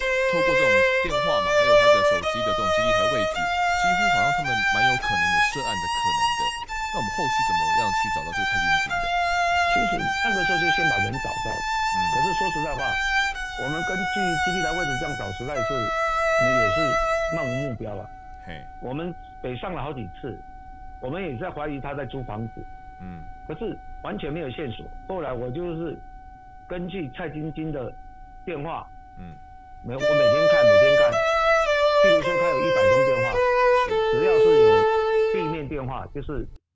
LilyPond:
\new Staff \with { instrumentName = "violin" } { \time 4/4 \tempo 4 = 54 c''4 d''4 dis''4 f''4 | g''8 gis''8 ais''4 a''4. g''8 | f''4 g''4 a''4. g''8 | fis''2 e''2 |
fis''1~ | fis''1~ | fis''2. d''4 | e''8 d''8 c''4 b'8 a'4. | }